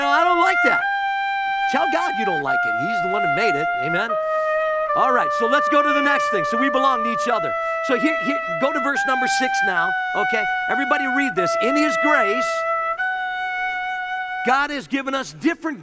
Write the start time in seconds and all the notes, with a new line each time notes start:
0.00 F5
0.81 G5
2.46 F5
4.08 D#5
4.87 D5
7.29 E5
8.94 G5
9.74 F#5
11.36 E5
12.97 F#5